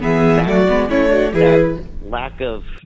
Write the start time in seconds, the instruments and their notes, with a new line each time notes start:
0.00 cello E3, viola B3, violin G#4 E5
0.44 cello F#3, viola A3, violin F#4 D5
0.68 cello G#3, viola B3
0.88 cello A3, viola C#4, violin E4 C#5
1.09 viola D4, violin F#4
1.32 cello E3, viola E4, violin G#4 B4